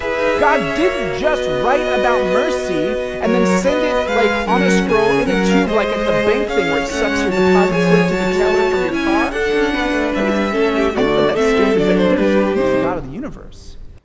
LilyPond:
<<
  \new Staff \with { instrumentName = "violin" } { \time 4/4 \tempo 4 = 148 e''2. dis''4~ | dis''1 | cis''4 dis''4 f''4 fis''4 | gis''4 fis''8 f''8 dis''2 |
f''4 fis''4 a''4 gis''4 | a''2 gis''4 fis''4~ | fis''4 e''2 d''4 | e''4 d''8 c''8 b'4 c''4 | }
  \new Staff \with { instrumentName = "violin" } { \time 4/4 b'4 cis''2 b'4~ | b'1 | ais'4 b'2 ais'4 | gis'4 ais'4 c''2 |
cis''1~ | cis''2. a'4 | b'2 a'8 g'8 fis'4 | a'2 g'2 | }
  \new Staff \with { instrumentName = "viola" } { \time 4/4 gis'2 fis'2~ | fis'1~ | fis'2 gis'4 cis'4~ | cis'2 gis'2~ |
gis'4 cis'4 fis'4 gis'4 | fis'2 e'4 d'4~ | d'2 cis'4 a4 | c'4 d'2 dis'4 | }
  \new Staff \with { instrumentName = "cello" } { \time 4/4 e'8 dis'8 cis'4 ais4 b4~ | b1 | fis4 b4 gis4 fis4 | cis4 fis4 gis2 |
cis'4 a8 gis8 fis4 f4 | fis8 gis8 a8 b8 cis'4 d'8 cis'8 | b8 a8 g4 a4 d4 | a8 g8 fis4 g4 c4 | }
>>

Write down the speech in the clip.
God didn't just write about mercy and then send it like on a scroll in a tube, like at the bank thing where it sucks your deposit slip to the teller from your car. I mean, I know that that's stupid, but there's, I mean, this is God of the universe.